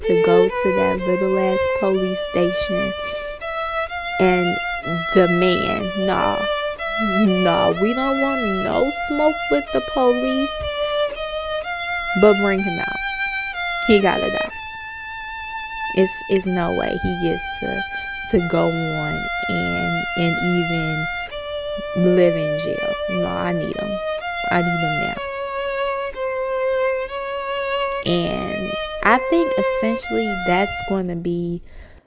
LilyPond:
\new Staff \with { instrumentName = "violin" } { \time 4/4 \tempo 4 = 62 a'8 b'8 c''4 d''4. e''8 | f''4 e''4 d''4 e''8 d''8 | e''4 f''4 dis''4 d''8 dis''8 | f''4 g''4 f''8 dis''8 a''4~ |
a''4 g''2 f''4~ | f''2 d''2~ | d''8 dis''8 f''4 cis''4 c''4 | cis''4 dis''4 c''4 f''4 | }